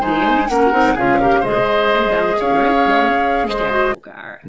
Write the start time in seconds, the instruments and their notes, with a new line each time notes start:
0.00 bassoon G#3, clarinet D#4, oboe C5, flute G#5
0.48 bassoon A#3, clarinet C#4, oboe A#4, flute F#5
0.71 bassoon C4, clarinet D#4
0.94 bassoon C#4, clarinet F4, oboe G#4, flute F5
1.20 clarinet G4, oboe A#4
1.40 bassoon G#3, clarinet G#4, oboe C5, flute D#5
2.39 bassoon C#4, oboe C#5, flute F5
3.48 bassoon G#3, oboe C5, flute D#5
3.69 clarinet F#4